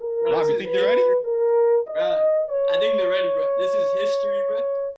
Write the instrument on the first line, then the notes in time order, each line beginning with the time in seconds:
horn
0.00 A#4
0.63 B4
1.23 A#4
1.86 D#5
2.48 C#5